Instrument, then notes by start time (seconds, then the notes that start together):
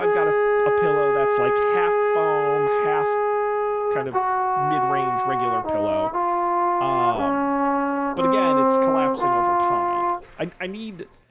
trombone
0.00 G#4
4.13 F#4
5.64 D#4
6.13 F4
7.17 C#4
8.15 C4
9.19 F4